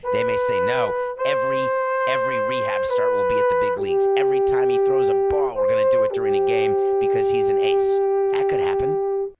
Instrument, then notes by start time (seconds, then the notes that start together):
horn
0.03 B4
1.17 C5
2.89 B4
3.77 G4
5.54 C5
6.11 G4